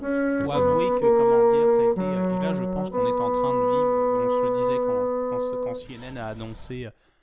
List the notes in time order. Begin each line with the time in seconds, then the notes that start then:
0.00 C#4
0.52 B3
1.00 A#3
1.95 F#3
2.90 B3